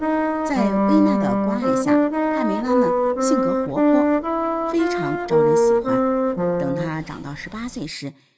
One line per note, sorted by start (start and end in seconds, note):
0.00 0.53 D#4
0.55 1.60 G3
1.60 1.84 C4
1.84 2.10 D4
2.10 2.63 D#4
2.65 3.15 B3
3.15 3.68 C4
3.74 4.22 D4
4.22 4.75 E4
4.78 5.29 F4
5.29 5.82 A#3
5.83 6.35 C4
6.35 6.89 F3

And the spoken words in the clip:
在维纳的关爱下，帕梅拉呢性格活泼，非常招人喜欢。等她长到十八岁时，